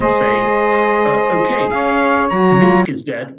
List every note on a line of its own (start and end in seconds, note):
0.00 1.70 G#3
0.00 2.30 G#4
0.00 1.71 C5
0.00 1.69 D#5
1.69 2.30 C#4
1.69 2.85 C#5
1.69 2.27 F5
2.29 2.85 F#3
2.29 2.57 F#4
2.29 2.85 A#5
2.57 2.85 F4